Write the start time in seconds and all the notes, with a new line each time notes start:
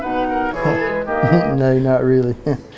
0.00 B2 D#4 B4 F#5
0.29 A#4
0.51 E3 E4 G#4 C#5
0.81 G#3 B4
1.05 D#3 A#3 G4 D#5